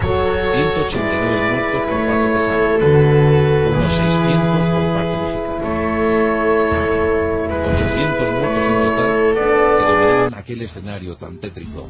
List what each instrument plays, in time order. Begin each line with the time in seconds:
0.00 double bass F#3, horn F#4, viola A4, oboe C#5
0.92 double bass G#3, horn E4, viola B4, oboe D5
1.89 double bass A3, oboe C#5
2.36 viola A4
2.79 double bass D3, horn F#4, oboe B4
3.72 double bass E3, horn E4, viola G#4
5.62 double bass A3, viola A4, oboe C#5
7.49 double bass G#3, oboe B4, viola B4
8.42 double bass A3, oboe C#5
8.91 viola A4
9.34 double bass B3, horn D4, oboe D5
9.84 viola G#4